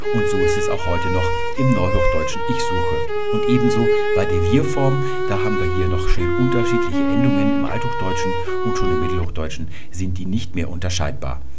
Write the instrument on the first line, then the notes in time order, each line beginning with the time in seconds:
violin
0.02 G#4
0.77 A#4
1.55 C5
2.31 A#4
3.07 G#4
4.61 F#4
6.19 F4
6.91 C#4
7.70 A#4
8.45 F#4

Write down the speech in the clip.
Und so ist es auch heute noch im Neuhochdeutschen ich suche. Und ebenso bei der Wir-Form, da haben wir hier noch schön unterschiedliche Endungen im Althochdeutschen und schon im Mittelhochdeutschen sind die nicht mehr unterscheidbar.